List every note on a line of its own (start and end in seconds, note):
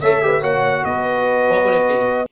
0.00 0.42 A3
0.00 0.22 A4
0.00 0.21 C#5
0.00 0.42 E5
0.22 0.42 G4
0.22 0.40 B4
0.40 0.83 A#3
0.40 2.26 F#4
0.40 0.82 C#5
0.40 0.84 F#5
0.84 2.26 B3
0.84 2.26 B4
0.84 2.26 D#5